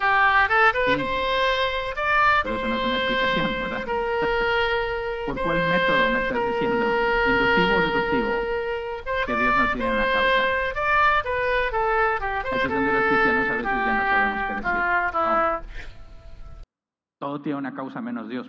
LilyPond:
\new Staff \with { instrumentName = "oboe" } { \time 4/4 \tempo 4 = 123 g'4 a'8 b'8 c''2 | d''4 c''2. | ais'2. c''4~ | c''4 ais'2.~ |
ais'2~ ais'8 c''8 d''4 | c''2 d''4 b'4 | a'4 g'8 c''8 a'2 | g'2 f'4 e'4 | }